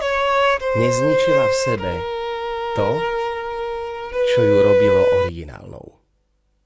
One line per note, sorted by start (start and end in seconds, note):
0.00 0.59 C#5
0.59 1.77 C5
1.78 4.12 A#4
4.12 5.29 B4